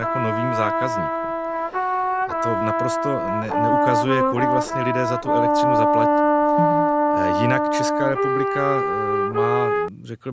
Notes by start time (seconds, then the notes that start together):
0.01 E4
1.73 F#4
2.30 E4
3.52 D4
4.06 C4
4.37 D4
4.67 E4
5.24 D4
8.14 G4
9.34 G#4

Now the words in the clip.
jako novým zákazníkům. A to naprosto ne, neukazuje, kolik vlastně lidé za tu elektřinu zaplatí. Mm-hmm. Jinak Česká republika eh, má, řekl